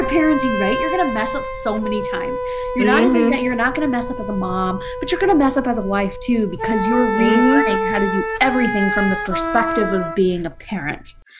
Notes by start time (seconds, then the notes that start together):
0.00 C5
1.81 B4
6.58 A4
8.40 G#4
9.29 E4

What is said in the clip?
of parenting, right? You're going to mess up so many times. You're not even that you're not going to mess up as a mom, but you're going to mess up as a wife too, because you're relearning how to do everything from the perspective of being a parent.